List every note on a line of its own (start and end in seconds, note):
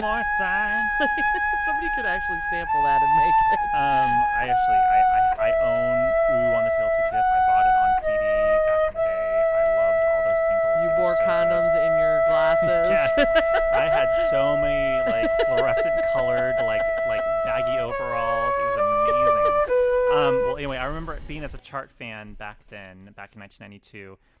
0.00 2.67 G#5
2.67 3.55 A5
3.55 4.45 G#5
4.45 5.35 F#5
5.37 7.10 E5
7.10 8.00 F#5
8.01 8.91 D#5
8.93 17.89 E5
17.89 18.77 C#5
18.77 19.66 D5
19.67 20.57 B4